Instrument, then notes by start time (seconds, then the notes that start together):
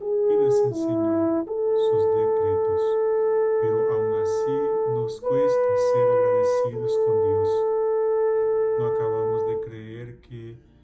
horn
0.00 G#4
0.71 E4
1.47 A4
5.22 B4
6.72 A4